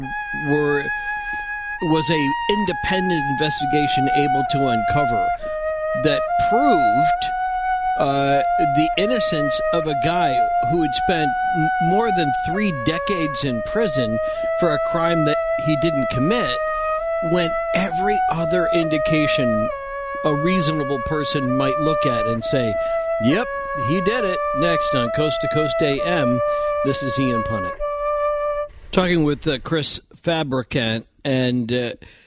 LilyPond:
\new Staff \with { instrumentName = "flute" } { \time 4/4 \tempo 4 = 67 gis''2 ais''4 gis''4 | fis''4 f''4 dis''4 f''4 | fis''4 f''4 dis''4 f''4 | fis''2 cis''4 dis''4 |
e''2 dis''4 e''4 | fis''8 e''8 dis''4 cis''2 | d''4 e''4 cis''4 d''4 | e''4 d''4 cis''4 d''4 | }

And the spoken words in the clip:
were was a independent investigation able to uncover that proved uh, the innocence of a guy who had spent m- more than three decades in prison for a crime that he didn't commit, when every other indication a reasonable person might look at and say, "Yep, he did it. Next on Coast to Coast AM, this is Ian Punnett. Talking with uh, Chris Fabricant, and uh,